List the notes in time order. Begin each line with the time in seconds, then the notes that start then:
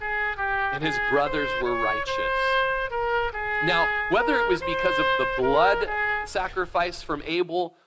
0.00 G#4
0.36 G4
0.81 G#4
1.25 C5
1.64 C#5
2.06 C5
2.90 A#4
3.33 G#4
4.16 A#4
4.60 C5
5.42 A#4
5.86 G#4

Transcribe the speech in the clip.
and his brothers were righteous. Now, whether it was because of the blood sacrifice from Abel